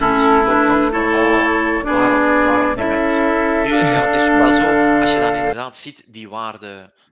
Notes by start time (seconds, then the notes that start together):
0.00 A3 C#4 E4 A4
0.44 D4 B4
0.91 E4 A4 C#5
1.82 B3 D4 G#4 D5
2.75 C#4 E4 A4 E5
3.66 D4 F5
4.61 D3